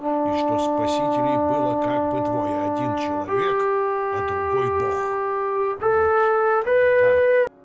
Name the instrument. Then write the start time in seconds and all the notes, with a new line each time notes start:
trombone
0.00 D4
3.27 G4
5.81 A4
6.65 B4